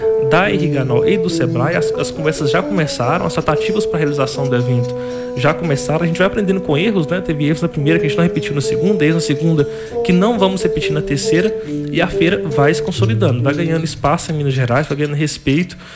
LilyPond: \new Staff \with { instrumentName = "tuba" } { \time 4/4 \tempo 4 = 139 a4 d4 a4 e4 | a8 b8 cis'8 a8 d'8 cis'8 b4 | a2 b2~ | b1~ |
b2 gis2 | a2. ais4 | b8 a8 g4 a4 d4 | g4 a4 a,4 d4 | }